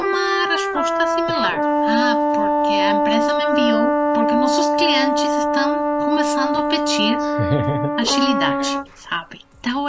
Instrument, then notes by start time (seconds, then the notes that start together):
trombone
0.00 G4
0.75 E4
1.52 D4
8.08 C#4